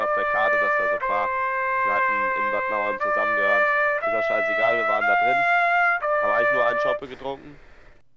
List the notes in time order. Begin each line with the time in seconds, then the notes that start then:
0.00 D5
1.00 C5
3.00 D5
4.01 E5
5.00 F5
6.00 D5